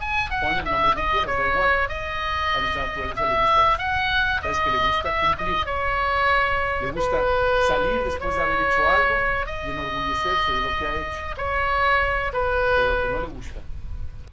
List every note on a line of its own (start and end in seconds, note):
0.00 0.30 G#5
0.30 0.61 F#5
0.65 0.95 E5
0.95 1.26 D#5
1.26 1.88 C#5
1.88 3.14 D#5
3.15 3.78 E5
3.78 4.41 F#5
4.42 5.04 D#5
5.04 5.35 E5
5.37 5.65 D#5
5.65 6.92 C#5
6.96 8.20 B4
8.20 9.46 C#5
9.46 11.35 D#5
11.37 12.32 C#5
12.32 13.27 B4